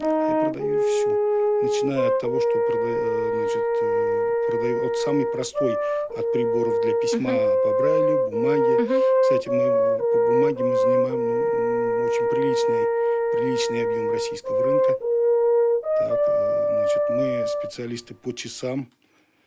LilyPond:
\new Staff \with { instrumentName = "horn" } { \time 4/4 \tempo 4 = 108 dis'4 gis'2~ gis'8 c''8 | ais'1~ | ais'2 d''4 ais'4~ | ais'4 c''2 ais'4 |
c''4 cis''4 ais'4 c''4 | ais'1~ | ais'2 c''4 ais'4~ | ais'8 dis''8 d''2. | }